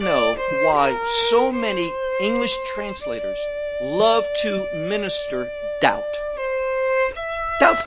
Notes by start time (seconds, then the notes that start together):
0.00 D5
0.36 C5
0.76 A#4
1.51 C5
3.00 D5
6.36 C5
7.15 E5